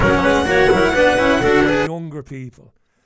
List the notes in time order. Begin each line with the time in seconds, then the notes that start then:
0.00 F#3 C#4 A#4 F#5
0.22 G#3 B4
0.45 A#3 F#4 C#5
0.70 F#3 E4 A#4
0.93 B3 D4 B4
1.17 C#4 E4
1.40 D4 F#4 A4
1.65 G#4 B4